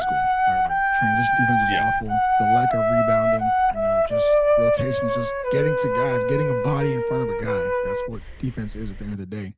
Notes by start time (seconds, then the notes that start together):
0.00 F#5
0.68 G5
2.07 F#5
2.70 E5
3.38 F#5
3.74 E5
4.09 D5
4.76 C#5
5.43 B4
6.77 A#4
7.44 B4